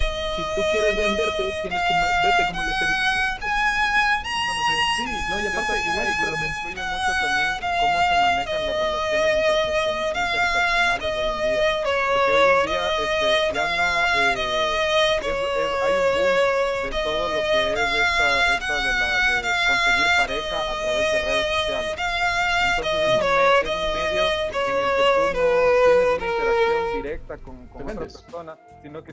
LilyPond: \new Staff \with { instrumentName = "violin" } { \time 4/4 \tempo 4 = 71 dis''2 f''4 fis''4 | gis''4 ais''4 gis''2 | fis''4 f''4 dis''2 | f''4 dis''4 cis''4 dis''4 |
f''4 dis''4 cis''2 | dis''4 f''4 fis''4 f''4 | dis''2 f''4 dis''8 cis''8 | dis''4 cis''4 b'4 ais'4 | }